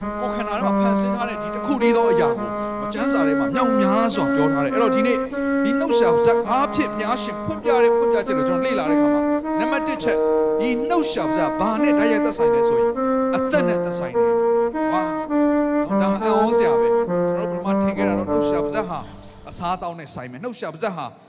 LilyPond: \new Staff \with { instrumentName = "bassoon" } { \time 4/4 \tempo 4 = 102 gis4 g4 gis4 ais4 | gis4 cis'4 c'4 cis'4 | c'4 cis'4 ais4 gis4~ | gis4 ais4 c'4 d'4 |
dis'4 dis2 dis'4 | d'4 ais4 c'4 f4 | ais4 dis'4 d'4 g8 a8 | ais4 f4 g8 g,8 d4 | }